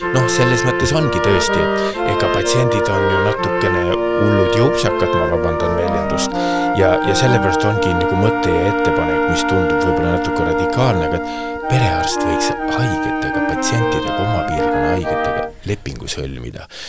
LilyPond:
<<
  \new Staff \with { instrumentName = "flute" } { \time 4/4 \tempo 4 = 124 c''2 d''4 dis''4 | f''8 dis''8 d''4 c''2 | d''2 c''4 d''4 | dis''4 f''4 g''2 |
f''1~ | f''1 | g''4 gis''4 g''2~ | g''4 f''2 dis''4 | }
  \new Staff \with { instrumentName = "oboe" } { \time 4/4 a'2 ais'2 | c''4. ais'4. a'4 | ais'2 c''4 ais'4~ | ais'1~ |
ais'1~ | ais'1~ | ais'1 | c''2 ais'8 gis'8 g'4 | }
  \new Staff \with { instrumentName = "clarinet" } { \time 4/4 f'2. g'4 | f'2 g'4 f'4~ | f'1 | ais8 c'8 d'4 dis'2 |
d'1~ | d'1 | dis'4 f'4 dis'2~ | dis'2 d'4 ais4 | }
  \new Staff \with { instrumentName = "bassoon" } { \time 4/4 f2 ais8 a8 g4 | a4 ais4 dis4 f4 | ais,4 ais4 a4 ais8 a8 | g4 f4 dis8 f8 g8 dis8 |
ais1~ | ais1 | dis'4 d'4 dis'4. d'8 | c'8 ais8 gis4 ais4 dis4 | }
>>